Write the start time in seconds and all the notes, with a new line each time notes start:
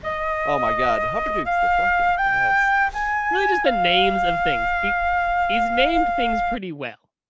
0.02 D#5
1.45 F5
2.17 G5
2.93 G#5
3.64 F5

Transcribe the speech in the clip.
Oh my god. Hupperdook's the fucking best. really, just the names of things. He, he's named things pretty well.